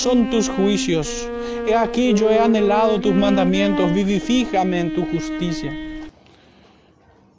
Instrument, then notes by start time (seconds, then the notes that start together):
viola
0.00 C4
1.04 A#3
2.04 G#3
2.55 A#3
3.02 C4
3.52 D4
4.09 D#4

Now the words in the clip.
son tus juicios. He aquí yo he anhelado tus mandamientos, vivifíjame en tu justicia.